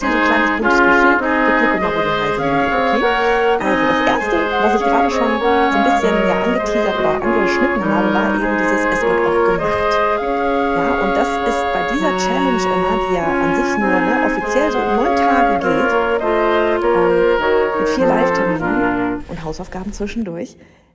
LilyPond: <<
  \new Staff \with { instrumentName = "flute" } { \time 4/4 \tempo 4 = 100 c''4 gis'4 dis''2 | f''4 fis''4 gis''4. fis''8 | f''8 dis''16 gis''16 fis''8 f''8 dis''2 | cis''2 c''4 cis''4 |
dis''4 f''2. | ais''2 gis''2~ | gis''8 fis''8 f''4 cis''4 dis''4 | cis''8 c''8 cis''4 c''4 ais'4 | }
  \new Staff \with { instrumentName = "oboe" } { \time 4/4 gis'4 f'4 gis'4 c''4 | cis''2 dis''4 c''4 | cis''2. c''4 | gis'4 ais'4 gis'4. ais'8 |
c''4 cis''2.~ | cis''2. gis'4 | c''4 cis''4 f'4 c''4 | ais'2 a'4 f'4 | }
  \new Staff \with { instrumentName = "clarinet" } { \time 4/4 dis'4 f'4 dis'4 gis'4~ | gis'4 ais'4 dis'4 gis'4~ | gis'4 cis'4 ais'4 gis'8 fis'8 | f'4 dis'2 f'4 |
gis'1 | fis'2 f'4 dis'4 | gis'2 ais'4 f'4~ | f'4 fis'8 dis'8 c'8 cis'16 dis'16 d'4 | }
  \new Staff \with { instrumentName = "bassoon" } { \time 4/4 gis4 cis'4 c'4 gis4 | cis'8 c'8 ais4 c'4 gis4 | cis'8 c'8 ais8 gis8 fis4 gis4 | cis4 g4 gis4 ais4 |
gis4 cis'2 cis4 | fis2 cis'4 c'4 | gis4 cis'4 c'8 ais8 a4 | ais4 dis4 f4 ais,4 | }
>>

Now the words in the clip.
hier so ein kleines buntes Buffet. Wir gucken mal, wo die Reise hingeht, okay? Also, das erste, was ich gerade schon so ein bisschen, ja, angeteasert oder angeschnitten habe, war eben dieses, es wird auch gemacht. Ja, und das ist bei dieser Challenge immer, die ja an sich nur ne, offiziell so neun Tage geht, ähm, mit vier Live-Terminen und Hausaufgaben zwischendurch,